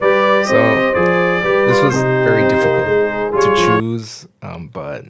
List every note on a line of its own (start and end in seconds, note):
0.00 0.47 G3
0.00 0.95 G4
0.00 0.48 B4
0.00 0.46 D5
0.46 0.95 C4
0.46 1.42 C5
0.46 0.94 D#5
0.94 1.43 F3
0.94 1.42 G#4
0.94 1.89 D5
1.42 1.91 G3
1.42 1.67 G4
1.42 1.90 B4
1.69 1.92 F4
1.89 2.37 C3
1.89 3.31 D#4
1.89 2.86 G4
1.89 3.32 C5
2.37 2.60 C4
2.60 2.84 A#3
2.84 3.32 G#3
2.84 3.80 G#4
3.31 3.56 G3
3.31 3.79 F4
3.31 3.80 C#5
3.57 3.80 F3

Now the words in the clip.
So this was very difficult to choose, um, but